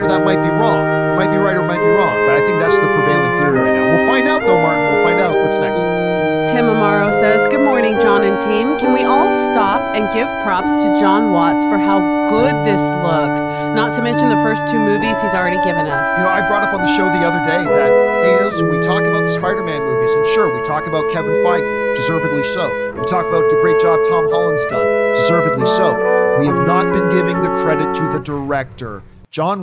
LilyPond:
<<
  \new Staff \with { instrumentName = "trumpet" } { \time 4/4 \tempo 4 = 68 ais'2 c''4 d''4 | dis''4 f''4 g''2 | f''8 e''16 gis''16 g''2. | fis''1 |
a''2 g''4 fis''4 | e''4 d''4 cis''2 | b'2 cis''4. d''8 | e''4 d''4 cis''8 b'8 a'4 | }
  \new Staff \with { instrumentName = "horn" } { \time 4/4 g'2 gis'2 | g'4 ais'2. | c''4 ais'4 g'4 a'4~ | a'1~ |
a'1 | b'4 gis'4 a'2 | b'2 a'2 | b'4 a'4 gis'4 fis'4 | }
  \new Staff \with { instrumentName = "trombone" } { \time 4/4 dis'2. f'4 | dis'4 d'4 dis'2~ | dis'4 cis'4 d'4 e'4 | d'1~ |
d'4 e'8 d'8 e'4 d'4 | b4 e'2.~ | e'1~ | e'4 a8 b8 cis'2 | }
  \new Staff \with { instrumentName = "tuba" } { \time 4/4 dis2 gis4 g8 f8 | c'4 ais8 gis8 g8 f8 dis4 | gis4 ais4 b4 cis'4 | d'2 d2 |
d'4 cis'2 d'4 | gis4 e4 a2 | gis2 a2 | gis4 fis4 f4 fis4 | }
>>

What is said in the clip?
or that might be wrong. It might be right or it might be wrong, but I think that's the prevailing theory right now. We'll find out though, Martin. We'll find out. What's next? Tim Amaro says, Good morning, John and team. Can we all stop and give props to Jon Watts for how good this looks? Not to mention the first two movies he's already given us. You know, I brought up on the show the other day that, hey, listen, we talk about the Spider Man movies, and sure, we talk about Kevin Feige, deservedly so. We talk about the great job Tom Holland's done, deservedly so. We have not been giving the credit to the director. Jon